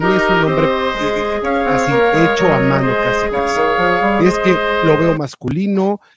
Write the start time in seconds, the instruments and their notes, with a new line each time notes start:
0.00 bassoon D#4, clarinet G4, oboe A#4, flute D#5
0.46 bassoon C4, oboe C5
0.94 bassoon G#3, clarinet G#4
1.42 bassoon C#4, oboe C#5, flute F5
1.64 bassoon C4
1.89 bassoon A#3, clarinet A#4
2.12 bassoon G#3
2.36 bassoon F#3, flute D#5
2.81 bassoon G#3, clarinet G#4, oboe C5
3.30 bassoon C#3, oboe C#5, flute F5
3.55 bassoon D#3
3.77 bassoon F3
4.00 bassoon G3
4.20 bassoon G#3, oboe C5, flute D#5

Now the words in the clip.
mí es un hombre eh, así hecho a mano casi casi. Es que lo veo masculino,